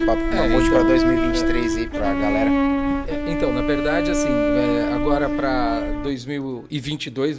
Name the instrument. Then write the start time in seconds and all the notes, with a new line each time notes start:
viola
0.00 E4
1.92 D4
2.02 C#4
3.09 D4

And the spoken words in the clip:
Papo com É, Mamute então, pra 2023 aí, pra galera. É, então, na verdade, assim, é, agora para 2022,